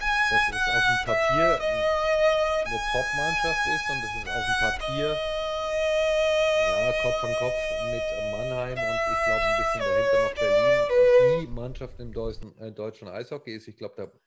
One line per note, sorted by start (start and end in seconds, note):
0.00 0.52 G#5
0.52 1.05 F#5
1.06 1.59 E5
1.59 2.65 D#5
2.65 4.24 G#5
4.26 4.79 F#5
4.80 8.75 D#5
8.75 9.79 E5
9.79 10.32 C#5
10.36 10.89 D5
10.89 11.42 B4